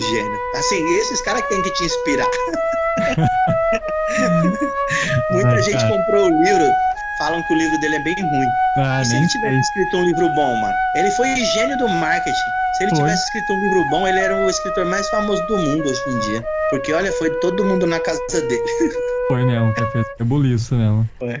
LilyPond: \new Staff \with { instrumentName = "flute" } { \time 4/4 \tempo 4 = 95 b'2 cis''4 b'4 | e''4 fis''8 e''8 dis''4 cis''4 | dis''4 e''4 fis''4 gis''4~ | gis''4 fis''4 gis''2 |
fis''2 e''8 fis''4.~ | fis''4 gis''4 fis''8 e''8 dis''4~ | dis''4 cis''4 dis''8 cis''8 b'4~ | b'4 ais'4 b'4 cis''4 | }